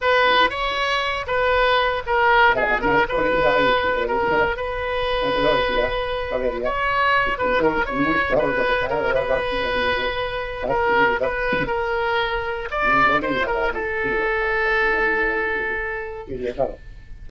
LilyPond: \new Staff \with { instrumentName = "oboe" } { \time 4/4 \tempo 4 = 118 b'4 cis''4. b'4. | ais'4 gis'8 ais'8 b'2 | ais'4 b'2.~ | b'4 cis''4. b'8 ais'8 cis''8~ |
cis''8 b'4 ais'8 b'2~ | b'4 ais'4 b'4 ais'4~ | ais'4 d''4 c''8 ais'8 a'4~ | a'1 | }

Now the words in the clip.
Niin. Täällähän minä sitten oli ihan yksi, ei ollut vielä näitä toisia kaveria. Sitten tuli, en muista oliko se päivä vai kaksi myöhemmin, tuli vasti niiltä Niilo Liimalainen silloin aikaa sillä nimellä nykyisin Vilja Salo.